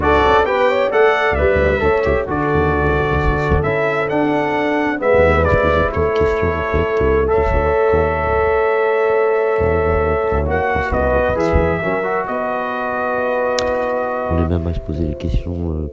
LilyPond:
<<
  \new Staff \with { instrumentName = "trumpet" } { \time 4/4 \tempo 4 = 132 d''4 g''4 fis''4 e''4~ | e''4 d''2. | e''4 fis''2 e''4 | d''4 cis''2. |
e''1~ | e''2. fis''4 | dis''4 e''2 dis''4~ | dis''1 | }
  \new Staff \with { instrumentName = "horn" } { \time 4/4 a'4 b'8 cis''8 d''2 | cis''4 a'2.~ | a'2. b'4~ | b'4 a'2. |
cis''1~ | cis''1 | b'2 ais'4 b'4~ | b'1 | }
  \new Staff \with { instrumentName = "trombone" } { \time 4/4 fis'4 g'4 a'4 b'4 | a'8 g'8 fis'2. | e'4 d'2 b4 | e'1 |
a'1~ | a'2. fis'4~ | fis'4 gis'4 cis'8 fis'4.~ | fis'1 | }
  \new Staff \with { instrumentName = "tuba" } { \time 4/4 d'8 cis'8 b4 a4 g4 | a4 d2. | cis'4 d'2 gis4~ | gis4 a2.~ |
a1~ | a2. ais4 | b4 e4 fis4 b4~ | b1 | }
>>